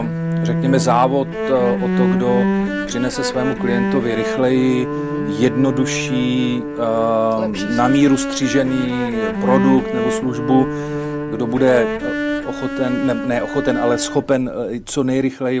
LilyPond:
\new Staff \with { instrumentName = "cello" } { \time 4/4 \tempo 4 = 135 e2. a8 g8 | fis4 g4 d'8 cis'8 b8 a8 | g4 a4 d2~ | d1~ |
d4 d'4 cis'4 d'8 cis'8 | b8 a8 g4 a4 d4~ | d2 a4 d'4 | cis'2 d'2 | }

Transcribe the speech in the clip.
řekněme, závod o to, kdo přinese svému klientovi rychleji, mm-hmm. jednodušší, uh, na míru střížený produkt nebo službu, kdo bude ochoten, ne, ne ochoten, ale schopen eh, co nejrychleji